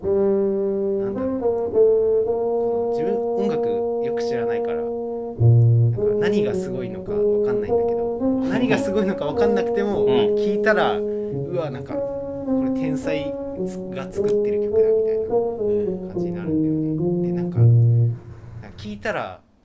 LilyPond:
\new Staff \with { instrumentName = "tuba" } { \time 4/4 \tempo 4 = 106 g2 c'8 ais8 a4 | ais1~ | ais4. ais,4 gis4 fis8~ | fis8 gis4 ais4 c'4 cis'8~ |
cis'8 ais4 gis2~ gis8 | cis4 cis'4 c'4 cis'4 | fis4 gis4 a4 ais8 gis8 | fis8 f8 dis4 f4 ais,4 | }